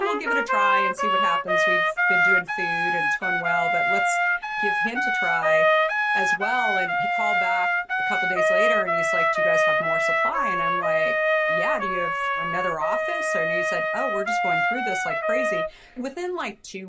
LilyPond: \new Staff \with { instrumentName = "trumpet" } { \time 4/4 \tempo 4 = 122 gis'8 ais'8 c''4 cis''4 dis''4 | f''4 gis''4. fis''8 f''4~ | f''4 gis''4 fis''4 dis''4 | gis''4 fis''4 f''2 |
fis''4 dis''4 e''4 dis''4 | e''4 cis''4 dis''2 | cis''2 dis''2~ | dis''4 f''4 fis''8. e''16 dis''4 | }